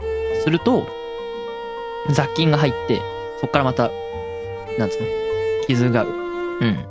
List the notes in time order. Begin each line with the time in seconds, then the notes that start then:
0.00 A4
0.52 A#4
4.66 A4
5.70 F4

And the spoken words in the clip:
すると、雑菌が入って、そっからまた、なんつうの？傷がうん。